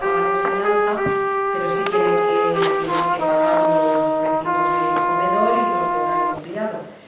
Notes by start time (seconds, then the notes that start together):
0.01 G4
0.64 G#4
0.96 G4
1.91 G#4
2.54 G4
2.87 F4
3.19 D#4
4.44 F4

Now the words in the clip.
pagan enseñanza, pero sí tienen que, tienen que pagar los recibos de comedor y los de horario ampliado.